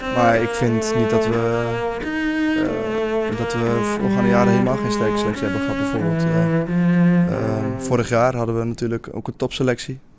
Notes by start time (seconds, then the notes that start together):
0.00 C4
0.36 A#3
0.66 A3
1.34 A#3
2.03 D#4
2.66 A3
3.32 A#3
3.67 G#3
3.99 G3
4.67 G#3
5.34 C#4
5.99 E3
6.67 F3
7.32 C3